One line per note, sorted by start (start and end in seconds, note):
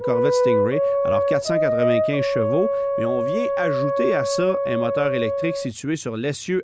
0.00 0.70 B4
0.70 1.42 C#5
1.44 2.13 D#5
2.13 5.70 C#5